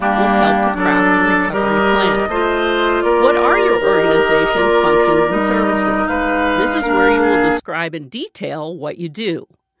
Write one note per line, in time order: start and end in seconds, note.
0.00 0.75 G3
0.00 0.73 A#3
0.00 0.76 D4
0.00 0.74 G4
0.73 1.51 F#3
0.73 1.49 D4
0.73 1.52 A4
0.73 1.50 D5
1.51 2.27 G3
1.51 2.28 G4
1.51 2.28 A#4
1.51 3.01 D#5
2.28 3.03 A3
2.28 3.80 F4
2.28 3.04 C5
3.01 3.79 A#3
3.01 6.08 A#4
3.01 3.77 D5
3.79 4.55 D#3
3.79 4.54 G4
3.79 4.57 D#5
4.54 5.30 A#3
4.54 5.28 F4
4.54 5.31 D5
5.28 6.06 G3
5.28 6.80 D#4
5.28 6.07 D#5
6.07 6.83 G#3
6.07 6.81 B4
6.07 7.59 F5
6.81 7.59 A#3
6.81 7.59 D4
6.81 7.19 A#4
7.22 7.59 G#4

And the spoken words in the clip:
will help to craft your recovery plan. What are your organization's functions and services? This is where you will describe in detail what you do.